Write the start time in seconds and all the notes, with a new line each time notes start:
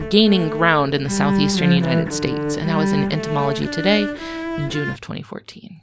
0.00 A3
1.07 G3
1.57 F3
1.80 E3
2.09 D3
2.63 G3
3.10 A3
3.64 D4
4.17 E4
4.73 F4